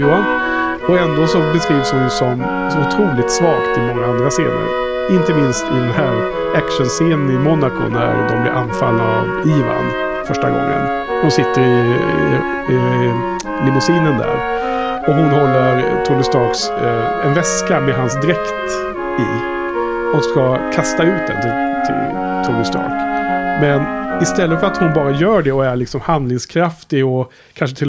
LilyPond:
<<
  \new Staff \with { instrumentName = "flute" } { \time 4/4 \tempo 4 = 76 b'8 cis''8 dis''4 f''4 fis''4~ | fis''4 dis''2 e''8 dis''8 | cis''2 b'4 cis''4 | dis''4 f''4 fis''4 gis''4 |
ais''4 gis''4 fis''4 f''4 | fis''4 f''4 dis''2 | cis''2 dis''4 f''4 | fis''8 f''16 fis''16 f''4 dis''4 cis''4 | }
  \new Staff \with { instrumentName = "oboe" } { \time 4/4 fis'4 b'2 ais'4 | cis''4 b'2.~ | b'4. ais'8 fis'4 ais'4 | c''4 cis''2.~ |
cis''4 c''4 cis''8 dis''8 cis''4~ | cis''8 c''8 cis''2 c''4 | gis'4 ais'4 gis'2 | ais'4 gis'4. fis'8 f'4 | }
  \new Staff \with { instrumentName = "clarinet" } { \time 4/4 dis'8 e'8 fis'4 gis'4 cis'4 | fis'2. e'8 fis'8 | gis'4 fis'8. e'16 dis'4 fis'4~ | fis'4 gis'4 fis'4 f'4 |
fis'8 f'8 dis'4 ais'4 gis'4 | fis'4 gis'4 ais'4 gis'8 fis'8 | f'2 dis'4 cis'8 c'8 | cis'2 c'4 gis4 | }
  \new Staff \with { instrumentName = "bassoon" } { \time 4/4 b,4 b8 ais8 gis4 fis4 | ais4 b4. ais8 gis8 fis8 | e4 fis4 b,4 fis4 | dis'4 cis'4 ais4 cis'4 |
fis4 gis4 ais8 c'8 cis'8 c'8 | ais4 gis4 fis4 gis4 | cis4 ais4 c'4 cis'4 | fis4 gis8 fis8 gis8 fis,8 cis4 | }
>>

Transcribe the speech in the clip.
Johan. Och ändå så beskrivs hon ju som så otroligt svagt i många andra scener. Inte minst i den här actionscenen i Monaco när de blir anfallna av Ivan första gången. De sitter i, i, i limousinen där. Och hon håller Tony Starks eh, en väska med hans dräkt i. Och ska kasta ut den till, till Tony Stark. Men istället för att hon bara gör det och är liksom handlingskraftig och kanske till